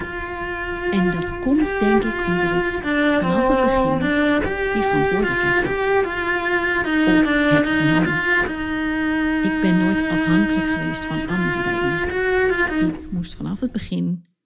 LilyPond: \new Staff \with { instrumentName = "cello" } { \time 4/4 \tempo 4 = 149 f'1 | g'4 f'2 d'4 | c'2 d'4 g'4~ | g'4 f'4 g'4 f'4~ |
f'4 dis'4 d'4 dis'4 | f'4 dis'2.~ | dis'1 | f'2 fis'4 f'8 dis'8 | }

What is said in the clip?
En dat komt denk ik omdat ik vanaf het begin die verantwoordelijkheid had. Of heb genomen. Ik ben nooit afhankelijk geweest van anderen daarin. Ik moest vanaf het begin